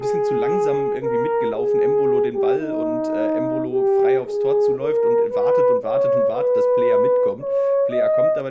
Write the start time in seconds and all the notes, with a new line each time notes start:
0.00 G#4
1.02 A#4
1.54 G#4
2.33 G4
2.59 D#4
3.70 G4
4.26 G#4
4.80 A#4
5.30 B4
5.83 C#5
6.33 B4
7.39 C#5
7.90 D#5